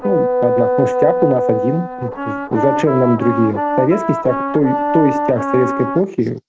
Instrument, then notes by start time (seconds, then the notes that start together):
trombone
0.00 B3
2.15 C#4
2.54 D4
2.86 E4
3.18 C#4
3.55 D4
3.90 E4
4.26 C#4
4.63 D4
5.36 C#4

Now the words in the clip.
ну, адна ну, сцяг у нас один. Зачем нам другія савецкі сцяг той той сцяг савецкай эпохі